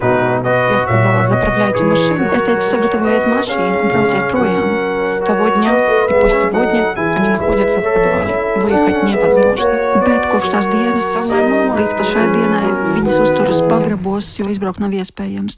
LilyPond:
<<
  \new Staff \with { instrumentName = "trumpet" } { \time 4/4 \tempo 4 = 138 b'4 dis''4 e''4 dis''4 | cis''2. dis''4 | f''2 fis''2 | cis''4 dis''4 e''4 fis''4 |
gis''4 e''2. | fis''4 e''8 d''8 cis''4 d''4 | cis''2 dis''4 b'4~ | b'4 ais'4 b'4 gis'4 | }
  \new Staff \with { instrumentName = "horn" } { \time 4/4 fis'4 b'4 cis''4. b'8~ | b'4 ais'2 b'8 ais'8 | gis'2 ais'2~ | ais'4 b'2 a'4 |
gis'8 a'8 b'4 cis''4 a'4~ | a'4 b'4 cis''4. b'8 | ais'2. gis'4~ | gis'4 fis'2 e'4 | }
  \new Staff \with { instrumentName = "trombone" } { \time 4/4 dis'4 fis'2. | gis'4 fis'2. | cis'1 | fis'2 b8 cis'8 dis'4 |
e'2 a'4 e'4 | d'8 cis'8 b4 fis'2~ | fis'2 dis'2 | cis'2 b2 | }
  \new Staff \with { instrumentName = "tuba" } { \time 4/4 b,2 ais,4 b,4 | e4 fis2 b4 | cis'4 cis4 fis2~ | fis4 b8 a8 gis4 fis4 |
e8 fis8 gis4 a8 b8 cis'4 | d'4 gis4 ais4 b4 | fis2 g4 gis8 fis8 | f4 fis8 e8 dis4 e4 | }
>>